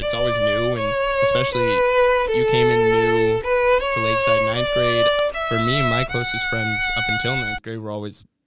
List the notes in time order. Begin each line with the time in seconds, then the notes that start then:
0.01 D5
0.76 C#5
1.52 B4
2.28 A4
3.43 B4
3.79 C#5
4.54 D5
5.33 E5
6.08 F#5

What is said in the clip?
It's always new, and especially you came in new to Lakeside ninth grade. For me, my closest friends up until ninth grade were always